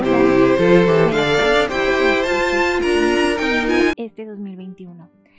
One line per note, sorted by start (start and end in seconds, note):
0.00 0.56 C3
0.00 0.58 E4
0.00 0.58 G4
0.00 1.11 C5
0.58 0.86 F3
0.58 0.86 F4
0.58 1.14 A4
0.86 1.10 E3
0.86 1.12 G4
1.10 1.38 D3
1.10 1.68 A4
1.10 1.67 F5
1.17 1.68 D5
1.43 1.71 D4
1.68 2.26 E4
1.68 2.24 G4
1.68 2.80 C5
1.68 2.23 G5
2.23 2.82 F4
2.23 3.36 F4
2.23 2.79 A5
2.80 3.39 D4
2.80 3.92 A#4
2.80 3.37 A#5
3.36 3.64 D#4
3.36 3.93 D#4
3.36 3.65 G5
3.66 3.93 F4
3.66 3.93 G#5